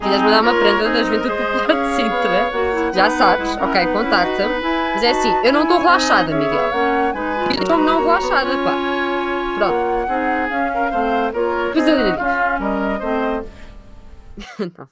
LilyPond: <<
  \new Staff \with { instrumentName = "flute" } { \time 4/4 \tempo 4 = 143 gis'4 cis''4 dis''2 | f''2 fis''2~ | fis''2. gis''4 | a''4 gis''2 e''4 |
fis''4 gis''4 ais''2 | gis''2. fis''4~ | fis''4 f''2 cis''4 | dis''4 f''4 dis''2 | }
  \new Staff \with { instrumentName = "oboe" } { \time 4/4 dis'4 ais'4 gis'8 ais'8 c''4 | cis''2. b'4~ | b'8 ais'8 b'2.~ | b'4. cis''8 dis''4 cis''4~ |
cis''4 b'4 ais'8 b'8 cis''4~ | cis''1 | gis'4. ais'8 c''4 ais'4 | gis'8 fis'8 f'4 ais'4 c''4 | }
  \new Staff \with { instrumentName = "clarinet" } { \time 4/4 c'4 f'4 dis'4 gis'4~ | gis'2 fis'8 e'8 dis'4 | e'8 cis'8 dis'8 e'8 fis'8 dis'8 e'4 | fis'4 e'4 dis'4 gis'4 |
cis'4 dis'8 f'8 fis'2 | f'1 | dis'4 cis'4 c'4 f'4 | dis'4 cis'2 c'4 | }
  \new Staff \with { instrumentName = "bassoon" } { \time 4/4 gis4 ais4 c'4 gis4 | cis'4 b4 ais4 b4 | gis8 e'8 b8 cis'8 dis'8 b8 e'4 | dis'4 e'4 c'4 cis'8 b8 |
ais4 gis4 fis8 gis8 ais8 b8 | cis'2. ais4 | c'4 cis'4 a4 ais4 | c'4 cis'4 g4 a4 | }
>>